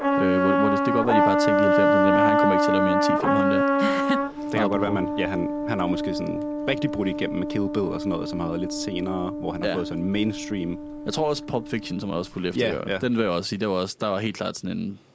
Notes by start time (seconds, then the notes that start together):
0.00 C#4
1.08 D4
3.24 C#4
4.30 D4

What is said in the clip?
Øh, hvor, hvor det, det kan godt være, at de bare tænkte i 90'erne, men han kommer ikke til at lave mere end 10 film, ham der. Det kan jo godt være, at man, ja, han, han har måske sådan rigtig brudt igennem med Kill Bill og sådan noget, som har været lidt senere, hvor han har Ja. fået sådan mainstream. Jeg tror også Pulp Fiction, som er også fuldt efter. Ja, ja. Den vil jeg også sige, der var, også, der var helt klart sådan en...